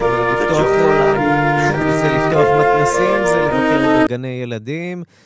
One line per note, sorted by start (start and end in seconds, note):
0.00 0.58 A#3
0.00 0.58 F4
0.00 2.33 A#4
0.00 0.58 D5
0.59 1.17 G3
0.59 1.16 G4
0.59 1.14 D#5
1.14 1.73 D3
1.14 1.73 F4
1.14 1.73 F5
1.73 2.32 D#3
1.73 2.32 G4
1.73 2.32 D#5
2.32 2.90 A3
2.32 3.50 F4
2.32 3.20 C5
2.32 2.91 F5
2.90 3.48 A#3
2.90 3.50 D5
3.22 3.80 A#4
3.50 4.07 C4
3.50 4.07 D#4
3.50 4.07 D#5
3.80 4.07 A4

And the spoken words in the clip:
זה לפתוח... זה for life. כן, זה לפתוח מתנסים, זה לבקר בגני ילדים.